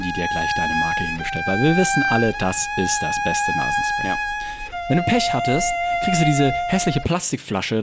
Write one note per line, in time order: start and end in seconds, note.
0.00 1.18 G#5
1.18 2.33 G5
2.33 4.68 G#5
4.71 7.05 F5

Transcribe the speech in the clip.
die dir gleich deine Marke hingestellt, weil wir wissen alle, das ist das beste Nasenspray. Ja. Wenn du Pech hattest, kriegst du diese hässliche Plastikflasche